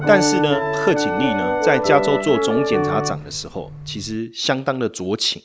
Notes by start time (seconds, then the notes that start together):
0.00 D4 A4 F#5
0.48 C#4 E4 A5
0.90 D4 F#5
1.17 C#4
1.37 B3 B4
1.59 A3
1.82 G3 E5
2.27 A3 C#4 A4
2.49 D5
2.70 D3 F#4